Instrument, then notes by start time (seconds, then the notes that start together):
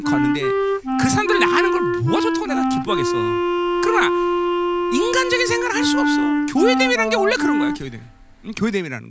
clarinet
0.00 D4
0.39 G4
0.83 C4
1.22 F4
2.03 E4
2.43 C4
2.86 F4
5.72 D4
6.52 C4
6.93 A3
7.36 D4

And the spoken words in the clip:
걷는데 그 사람들 나가는 걸 뭐가 좋다고 내가 기뻐하겠어. 그러나 인간적인 생각을 할 수가 없어. 교회됨이라는 게 원래 그런 거야, 교회됨. 응? 교회됨이라는